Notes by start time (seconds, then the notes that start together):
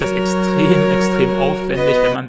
0.00 F#3 F#4 A#4 C#5
1.74 B3 B4 D#5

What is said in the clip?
das extrem, extrem aufwendig, wenn man